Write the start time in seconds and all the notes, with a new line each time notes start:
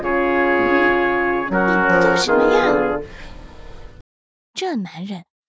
0.00 C#3 F4 G#4 C#5
1.46 F#3 C#4
1.52 F#4 A#4
1.87 F3
2.24 D#3 B3 F4 G#4
2.63 D3